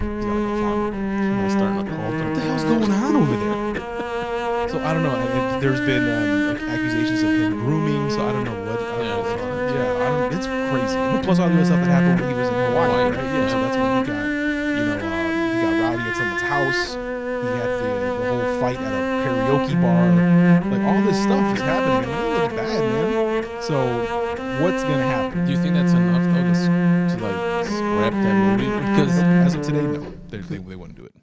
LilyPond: \new Staff \with { instrumentName = "cello" } { \time 4/4 \tempo 4 = 64 gis4 g4 dis4 gis4 | ais4 c'4 d'4 dis'4 | gis4 ais4 b4 c'4 | f4 b4 c'4 d'4 |
e'4 f'4 b2 | c'4 f4 g4 c'8 ais8 | a4 ais4 c'4 f4~ | f4 ais8 gis8 g8 gis16 g16 f8 d8 | }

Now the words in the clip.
He's got like a farm or whatever So I starting a cult. Or what the hell's going on over there? So I don't know. There's been um, accusations of him grooming. So I don't know what. I don't Yeah, I know. saw if- that yeah, too. I don't. It's crazy. And then plus all the other stuff that happened when he was in Hawaii, Hawaii, right? Yeah, So that's when he got, you know, um, he got rowdy at someone's house. He had the the whole fight at a karaoke bar. Like all this stuff is happening. I'm like, it looks bad, man. So what's gonna happen? Do you think that's enough though to to like scrap that movie? Because Nope. As of today, no. They they, they wouldn't do it.